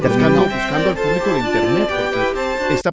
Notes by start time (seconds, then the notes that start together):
0.00 G3 G4 B4 G5
0.50 C4 C5 E5
0.71 A#4 D5
0.95 F4 A4 C5 A5
1.19 E4 G4
1.40 D4 F4 D5
1.65 C4
1.87 B3 G4 G5
2.11 E4 B4
2.34 C4 C5 A5
2.58 D4 F#4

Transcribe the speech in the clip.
buscando, buscando al público de Internet, porque esta